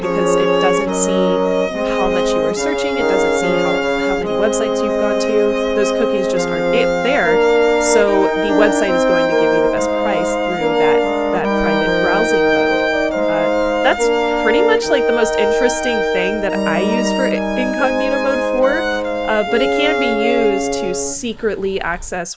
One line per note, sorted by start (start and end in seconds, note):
0.00 0.85 F3
0.00 1.69 C#4
0.00 0.86 G#4
0.00 0.87 C#5
0.85 1.70 F#3
0.85 1.70 A#4
0.85 2.56 D#5
1.69 2.56 G#3
1.69 2.53 C4
1.69 7.20 G#4
2.55 2.98 C#3
2.55 4.23 C#4
2.55 4.25 F5
2.98 3.40 D#3
3.40 3.80 F3
3.80 4.22 C#3
4.22 6.33 G#3
4.22 7.19 C4
4.22 6.35 D#5
6.35 7.20 F3
6.35 8.04 F5
7.20 8.06 A#3
7.20 8.06 D4
7.20 8.87 A#4
8.07 8.47 D#4
8.07 10.58 D#4
8.07 9.76 G5
8.47 8.86 D4
8.86 9.29 C4
8.86 10.56 C5
9.29 9.72 A#3
9.76 10.60 G#3
9.76 11.43 F5
10.57 11.02 A#3
10.57 11.41 D4
10.57 12.68 A#4
11.03 11.41 G#3
11.41 11.83 G3
11.41 13.95 D#4
11.41 13.11 G5
11.85 12.27 F3
12.27 13.11 D#3
12.69 12.90 C5
12.92 13.12 D5
13.11 13.97 G#3
13.11 13.97 C5
13.11 14.80 F5
13.97 14.82 A#3
13.97 14.82 D4
13.97 17.77 A#4
14.81 16.52 D#3
14.81 19.48 D#4
14.81 16.49 G5
16.49 17.77 G3
16.49 17.33 A#5
17.34 18.61 G#5
17.77 19.46 G#3
17.77 19.44 C5
18.62 19.04 F#5
19.04 21.15 F5
19.44 21.15 C#3
19.44 21.18 C#4
19.44 21.13 G#4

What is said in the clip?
because it doesn't see how much you are searching. It doesn't see how how many websites you've gone to. Those cookies just aren't it there. So the website is going to give you the best price through that that private browsing mode. Uh, that's pretty much like the most interesting thing that I use for incognito mode for. Uh, but it can be used to secretly access